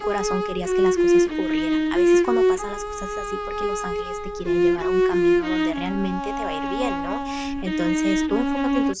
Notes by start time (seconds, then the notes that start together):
0.00 G#4
0.64 F#4
0.96 F4
1.30 D#4
1.94 F4
2.24 F#4
2.58 G#4
4.45 F4
4.80 F#4
5.11 F4
5.42 D#4
5.72 C#4
7.66 D#4
8.29 C#4